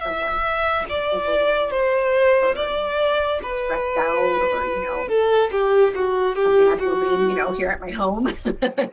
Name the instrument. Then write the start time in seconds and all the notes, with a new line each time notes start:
violin
0.00 E5
0.89 D5
1.70 C5
2.55 D5
3.42 B4
5.08 A4
5.51 G4
5.95 F#4
6.35 G4
6.79 F#4